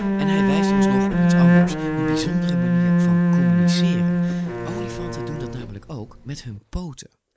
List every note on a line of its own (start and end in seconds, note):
0.00 1.11 G3
1.12 1.68 F3
1.68 2.24 D#3
2.25 4.46 F3
4.46 5.58 A#2